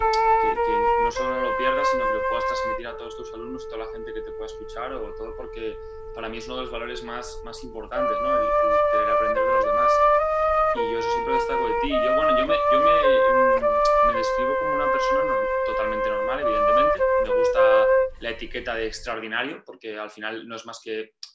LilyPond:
\new Staff \with { instrumentName = "flute" } { \time 4/4 \tempo 4 = 106 a'4 ais'4 c''2~ | c''4 a'2.~ | a'1~ | a'2 d''2~ |
d''8 c''8 d''4 dis''4 ais'4~ | ais'4 dis''4 d''4 c''4 | d''4 c''2.~ | c''4 d''4 c''8 b'8 c''4 | }